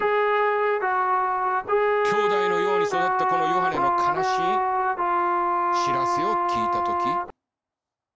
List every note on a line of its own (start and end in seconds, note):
0.00 0.81 G#4
0.81 1.64 F#4
1.68 2.91 G#4
2.91 3.74 F#4
3.76 4.16 F4
4.16 4.97 F#4
4.97 7.27 F4